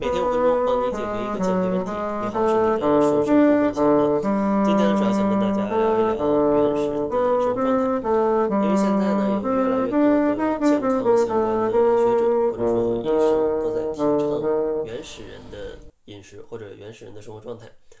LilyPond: \new Staff \with { instrumentName = "bassoon" } { \time 4/4 \tempo 4 = 129 b2 gis4 fis4 | gis4 a4 d4 d'4 | d4 g2.~ | g16 a4 d2 b8.~ |
b16 c'4 a4 g4.~ g16~ | g16 c'4 d'4 dis'8 d'8 c'8 ais16~ | ais16 a4 ais4.~ ais16 ais,4 | dis2 d4 dis4 | }